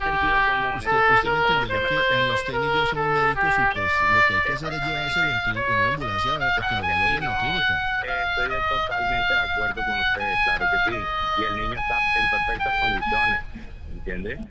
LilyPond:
\new Staff \with { instrumentName = "oboe" } { \time 4/4 \tempo 4 = 143 g'2 a'4 ais'4 | c''2 ais'4 a'4 | g'4 d''2 dis''16 f''8.~ | f''4~ f''16 cis''4 dis''4 f''8 fis''16~ |
fis''16 gis''4 fis''2 f''8.~ | f''16 dis''4 f''2 fis''8.~ | fis''16 gis''4 f''8. dis''2 | gis''2 g''4 gis''4 | }